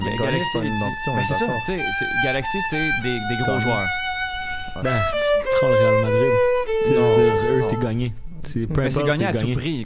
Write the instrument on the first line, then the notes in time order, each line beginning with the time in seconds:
violin
0.00 A#5
0.61 A5
1.77 G5
2.42 A5
2.72 G5
3.01 F#5
4.85 E5
5.12 D5
5.45 C5
6.05 B4
6.66 A4